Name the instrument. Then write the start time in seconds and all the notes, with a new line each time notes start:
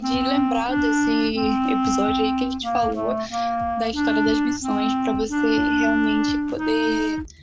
clarinet
0.00 C4
0.67 D4
1.32 C4
2.62 A#3
2.93 A3
3.30 A#3
3.93 D4
4.60 C4
5.29 D4
6.55 D#4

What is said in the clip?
de lembrar desse episódio aí que a gente falou da história das missões, para você realmente poder